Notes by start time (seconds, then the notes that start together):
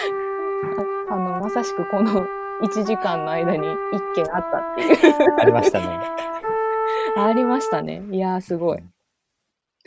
0.00 G4
1.06 F#4
1.43 G4
2.84 F#4
3.57 G4
4.31 E4
4.99 D4
5.72 E4
6.43 A4